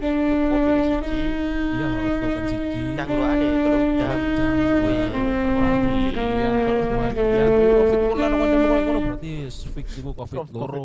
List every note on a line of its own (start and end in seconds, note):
0.00 1.01 D4
1.01 3.05 D#4
3.07 4.09 D4
4.09 5.10 D#4
5.11 6.12 C4
6.15 7.15 A#3
7.15 8.16 A3
8.16 9.18 D4